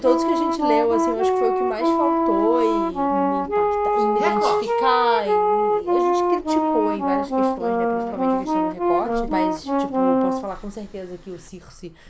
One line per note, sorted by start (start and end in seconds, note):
0.00 0.57 E4
0.57 0.86 D4
0.87 1.15 E4
1.15 1.73 F#4
1.75 2.91 E4
2.91 3.47 C#4
3.47 4.64 G#4
4.64 5.22 A#4
5.22 5.80 G#4
5.82 6.40 F4
6.42 6.97 D#4
6.97 7.26 C#4
7.28 7.57 C4
7.57 8.15 A#3
8.15 8.44 C4
8.44 8.73 D#4
8.74 9.02 F4
9.02 9.28 A#3
9.28 9.57 D#4
9.63 9.89 C#4
9.89 10.47 C4